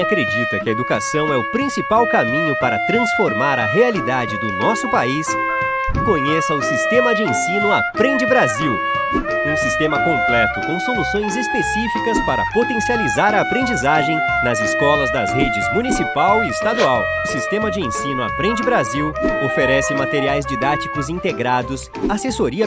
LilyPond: \new Staff \with { instrumentName = "trumpet" } { \time 4/4 \tempo 4 = 91 dis''4 cis''2 dis''4 | f''4 dis''4 cis''2 | c''4 cis''4 dis''4 f''4 | dis''4 cis''4 dis''4 f''4 |
fis''4 gis''4 ais''4 gis''4 | fis''4 f''4 dis''4 f''4 | fis''8 f''8 dis''2 cis''4~ | cis''4 dis''2 cis''4 | }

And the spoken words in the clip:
acredita que a educação é o principal caminho para transformar a realidade do nosso país, conheça o Sistema de Ensino Aprende Brasil. Um sistema completo com soluções específicas para potencializar a aprendizagem nas escolas das redes municipal e estadual. O Sistema de Ensino Aprende Brasil oferece materiais didáticos integrados, assessoria